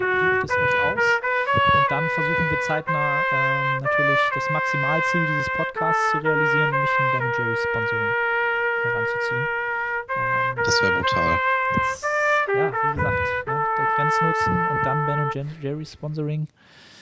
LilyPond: \new Staff \with { instrumentName = "trumpet" } { \time 4/4 \tempo 4 = 125 fis'4 b'4 ais'8 b'8 cis''4 | b'2 c''2 | d''4 c''2. | a'4 ais'4 c''4 ais'4~ |
ais'1~ | ais'4 c''4 ais'4 c''4~ | c''4 d''4 g'8 a'8 b'4 | a'1 | }